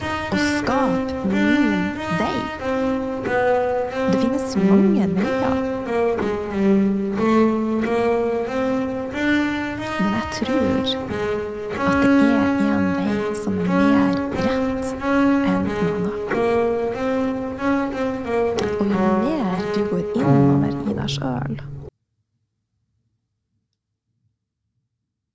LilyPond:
\new Staff \with { instrumentName = "double bass" } { \time 4/4 \tempo 4 = 92 dis'8 d'8 c'4 d'4 dis'4 | c'4 b4 c'4 g4 | c'4 ais8 gis8 g4 a4 | ais4 c'4 d'4 dis'4 |
c'4 gis4 cis'2 | gis4 cis'4 c'4 cis'4 | gis4 ais4 c'4 cis'8 c'8 | ais8 gis8 fis4 gis4 cis4 | }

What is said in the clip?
og skape min vei. Og det finnes mange veier. Men jeg tror at det er en vei som er mer rett enn en annen. Og jo mer du går innover i deg sjøl,